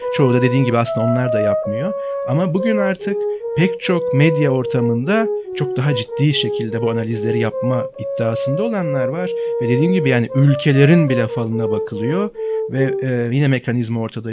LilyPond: \new Staff \with { instrumentName = "horn" } { \time 4/4 \tempo 4 = 146 b'2 e''4 dis''4 | cis''2~ cis''16 c''4 gis'8.~ | gis'16 ais'4 b'2 ais'8.~ | ais'16 gis'4 fis'4 b'8 ais'8 gis'8.~ |
gis'16 ais'4 gis'4 c''4 cis''8.~ | cis''4~ cis''16 c''4 ais'4.~ ais'16~ | ais'4 c''8 d''8 dis''8 d''8 c''8 ais'8 | a'4 ais'4 a'4 g'4 | }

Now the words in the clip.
Çoğu da dediğin gibi aslında onlar da yapmıyor. Ama bugün artık pek çok medya ortamında çok daha ciddi şekilde bu analizleri yapma iddiasında olanlar var. Ve dediğim gibi yani ülkelerin bile falına bakılıyor ve e, yine mekanizma ortada